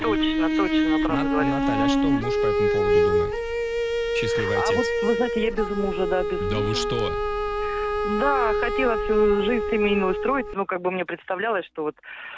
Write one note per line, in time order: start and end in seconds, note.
0.00 1.09 D#4
1.09 2.20 C#4
2.21 3.32 G#4
3.32 5.54 A#4
5.56 10.54 G#4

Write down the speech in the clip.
точно, точно, правда На- говорят. Наталья, а что муж по этому поводу думает? Счастливый А отец. вот, вы знаете, я без мужа, да, без Да мужа. вы что? Да, хотела всю жизнь семейную устроить, ну, как бы мне представлялось, что вот